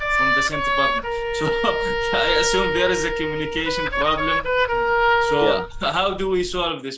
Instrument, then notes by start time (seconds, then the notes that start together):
oboe
0.00 D5
0.51 C#5
1.03 A#4
3.64 B4
3.91 C#5
4.05 D#5
4.16 C#5
4.44 B4
4.68 A#4